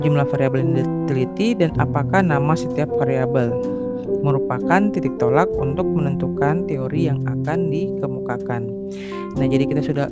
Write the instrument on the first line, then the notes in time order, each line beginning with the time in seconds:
tuba
0.00 B3
0.57 E3
1.14 F#3
1.74 B2
2.29 B3
2.88 A#3
3.47 B3
4.06 G3
4.62 C4
5.17 A3
5.79 F3
6.34 G3
6.94 C3
7.49 G3
9.35 C4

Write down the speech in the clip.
jumlah variabel yang diteliti dan apakah nama setiap variabel merupakan titik tolak untuk menentukan teori yang akan dikemukakan. Nah, jadi kita sudah